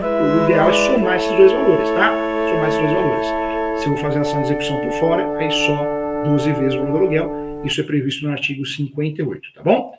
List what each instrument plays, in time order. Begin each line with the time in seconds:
0.00 cello G#3, horn E4, flute B4, clarinet E5
0.50 clarinet D5
1.00 cello A3, flute A4, clarinet C#5
3.88 cello D3, horn D4, clarinet F#5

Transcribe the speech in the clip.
eu, o ideal é somar esses dois valores, tá? Somar esses dois valores. Se eu vou fazer ação de execução por fora, aí só 12 vezes o valor do aluguel. Isso é previsto no artigo 58, tá bom?